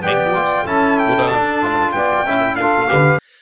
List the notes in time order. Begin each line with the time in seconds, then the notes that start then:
0.00 B3 G4 D5 G5
0.34 F4
0.64 C#4 E4 A4 A5
0.99 G5
1.27 D4 A5
1.62 F4
1.92 B3 D5 G5
2.24 C#4 E4 E5
2.54 D4 A4 F5
2.61 F4
2.88 D3 G4 B4